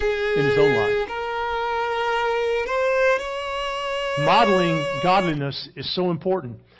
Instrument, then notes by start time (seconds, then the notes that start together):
violin
0.00 G#4
1.08 A#4
2.65 C5
3.19 C#5